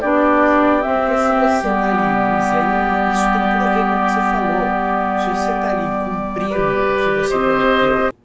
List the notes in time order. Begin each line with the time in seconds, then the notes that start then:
0.00 B3 D4 G4 D5
0.82 C4 E5
1.62 G3 B3 D5
6.50 G4 B4
7.29 C4 C5 D#5